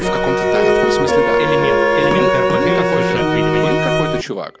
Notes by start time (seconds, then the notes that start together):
0.00 F#3 F#4 A#4 D#5
0.52 G#3
1.06 A#3 F4 C#5
1.60 G#3
2.12 F#3 F#4
2.64 F3
3.15 D#3 D#5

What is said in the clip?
в каком-то, да, в каком смысле, да. Элемент, элемент был, РПГ был и сюжет, видимо, Был есть. какой-то чувак,